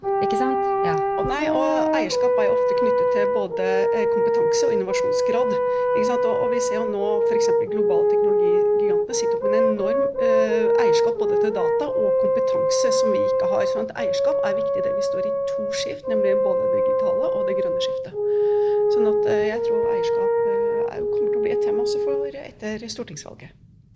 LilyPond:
\new Staff \with { instrumentName = "horn" } { \time 4/4 \tempo 4 = 86 g'2 dis'4 b'4~ | b'4 ais'2 b'4~ | b'2 ais'4 gis'4~ | gis'4 ais'8 c''8 cis''8 c''8 ais'4 |
gis'8 ais'8 c''2. | cis''2. c''4~ | c''2 gis'2 | ais'2 gis'2 | }